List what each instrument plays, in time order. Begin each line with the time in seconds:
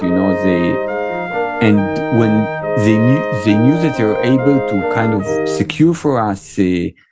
0.00 tuba G#3, trombone D#4, horn C5, trumpet D#5
0.69 tuba G3
0.87 tuba G#3, trumpet F5
1.09 tuba F3
1.31 tuba A#3, trombone D4, horn A#4
1.71 tuba D#3, trombone D#4, trumpet G5
2.60 tuba G#3, horn C5, trumpet D#5
3.47 tuba D#4, horn A#4, trumpet G5
3.72 tuba D4
3.92 tuba C4, horn C5
4.14 tuba A#3
4.37 tuba G#3, trumpet F5
4.79 tuba A#3, trombone D4, horn A#4
4.99 horn G#4
5.18 trombone A#3, trumpet D#5
5.25 tuba D#3, horn G4